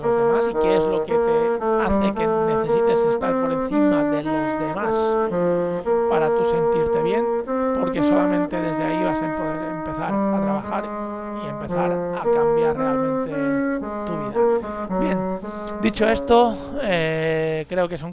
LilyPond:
\new Staff \with { instrumentName = "bassoon" } { \time 4/4 \tempo 4 = 113 ais4 dis4 ais4 a8 g8 | a4 ais4 c'4 d'4 | dis'4 a4 f4 ais4~ | ais2 c'4 d'4 |
dis'2. g4 | gis2 f4 ais4 | c'4 cis'4 gis4 ais8 gis8 | fis4 gis4 cis2 | }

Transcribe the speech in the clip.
los demás y qué es lo que te hace que necesites estar por encima de los demás para tú sentirte bien, porque solamente desde ahí vas a poder empezar a trabajar y empezar a cambiar realmente tu vida. Bien, dicho esto, eh, creo que es un